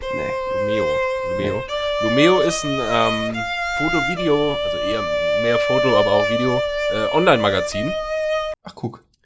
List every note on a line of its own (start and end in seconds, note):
0.01 1.68 C5
1.68 2.48 D5
2.48 3.31 D#5
3.33 4.16 F5
4.16 7.70 D5
7.71 8.54 D#5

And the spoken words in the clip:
Nee. Lumeo. Lumeo. Lumeo ist ein ähm, Foto-Video, also eher mehr Foto, aber auch Video, äh, Online-Magazin Ach, guck.